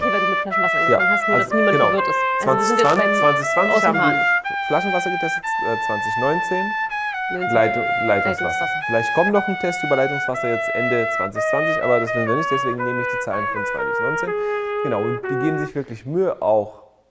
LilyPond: \new Staff \with { instrumentName = "trumpet" } { \time 4/4 \tempo 4 = 122 d''4 e''4 f''8 e''8 d''4 | c''4 a'4 d''4 e''4 | f''4 g''2 a''4~ | a''2 gis''8 fis''8 f''4~ |
f''4 fis''4 gis''4 fis''4~ | fis''4 e''2 dis''4 | e''8 dis''8 cis''4 b'4 cis''8 b'8 | ais'4 gis'2 fis'4 | }